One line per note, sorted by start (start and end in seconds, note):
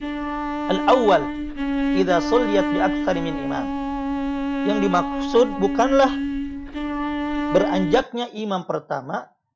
0.00 1.55 D4
1.56 2.07 C#4
2.08 3.10 D4
3.10 6.72 C#4
6.74 8.03 D4